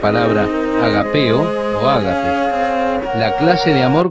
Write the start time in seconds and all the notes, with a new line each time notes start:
0.00 C4 D#4 G#4 D#5
0.50 A#4
1.01 G#3 G#4 C5
2.01 C#4 C#5 F5
2.50 C4
3.03 A#3 A#4 F#5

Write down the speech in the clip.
palabra agapeo o ágape, la clase de amor